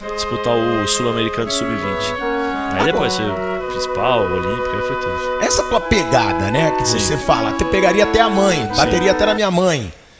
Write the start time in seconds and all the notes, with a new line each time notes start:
0.00 G#3 G#4 C5 D#5
1.44 C#4 C#5 E5
1.81 B3
2.18 A#3 C#4 F#5
2.52 G#3
2.89 F#3 F#4 B4
3.26 A#4 E5
3.59 B3 B4 D#5
5.78 E4 G#5
6.50 D#4 F#4 A5
6.87 G#5
7.19 C#4 E4 C#5
7.60 B3
7.96 A3 F#5
8.66 B3 D#4 B4
9.02 A4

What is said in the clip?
disputar o Sul-Americano Sub-20. Aí Agora- depois foi principal, olímpica, aí foi tudo. Essa tua pegada, né, que Sim. você fala, até pegaria até a mãe, bateria até na minha mãe.